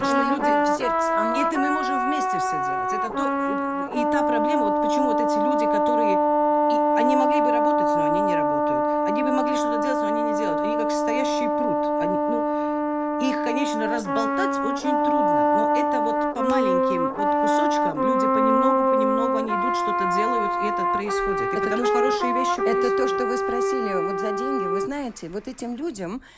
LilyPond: \new Staff \with { instrumentName = "trombone" } { \time 4/4 \tempo 4 = 77 cis'8 d'8 e'4 fis'2 | cis'4 d'2.~ | d'1~ | d'1~ |
d'2 cis'4 d'4~ | d'4 c'4 d'4 c'4~ | c'4 f'2 g'4 | gis'8 f'8 g'2. | }